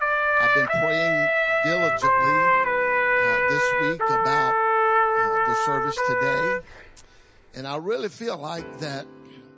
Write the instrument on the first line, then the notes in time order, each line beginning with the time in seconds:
trumpet
0.00 D5
0.68 E5
2.01 C5
2.64 B4
4.00 A4
5.96 B4